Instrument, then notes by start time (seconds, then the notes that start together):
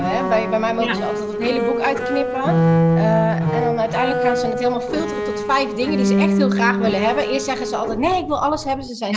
double bass
0.00 F#3
0.95 G#3
1.47 A#3
1.99 B3
2.45 E3
3.44 D#3
3.91 B3
4.94 G#3
5.87 G3
6.87 G#3